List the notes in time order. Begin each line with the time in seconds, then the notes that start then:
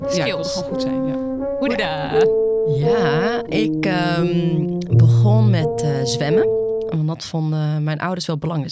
0.00 C#4
0.70 C4
1.39 C#4
2.11 A3
2.82 A#3
3.48 D#3
4.16 F3
4.91 A#2
5.59 A#3
6.27 A3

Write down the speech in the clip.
Skills. Ja, ik wilde gewoon goed zijn. Ja. Hoe de. Ja, ik um, begon met uh, zwemmen. Want dat vonden mijn ouders wel belangrijk.